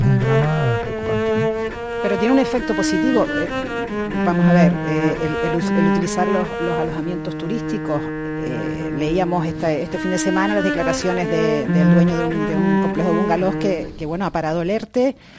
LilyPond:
\new Staff \with { instrumentName = "cello" } { \time 4/4 \tempo 4 = 139 g8 a8 ais4 a2 | ais2 dis'4. d'8 | c'8 ais8 gis8 g8 f4 dis4 | ais4 g4 gis4 ais4 |
dis1~ | dis2. dis'4~ | dis'8 d'8 c'8 ais8 a4 f4 | ais8 gis8 g4 gis4 dis4 | }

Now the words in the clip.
es un drama preocupante. ¿no? Pero tiene un efecto positivo. Eh, vamos a ver, eh, el, utilizar los, alojamientos turísticos. Eh, leíamos este fin de semana las declaraciones del dueño de un, de un complejo de bungalows que, que, bueno, ha parado el ERTE,